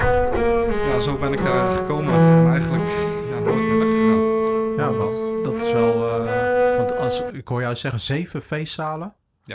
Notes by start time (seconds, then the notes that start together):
0.00 B3
0.36 A#3
0.69 G#3
1.40 F#3
2.10 E3
2.77 G#3
3.49 A3
5.58 A#3
6.26 B3